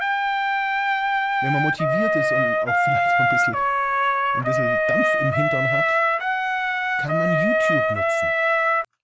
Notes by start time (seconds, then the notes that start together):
0.00 G5
1.78 D#5
2.66 F5
3.53 C#5
4.44 D#5
5.31 E5
6.19 F#5
7.08 D#5
7.95 E5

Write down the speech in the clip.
Wenn man motiviert ist und auch vielleicht ein bisschen, ein bisschen Dampf im Hintern hat, kann man YouTube nutzen.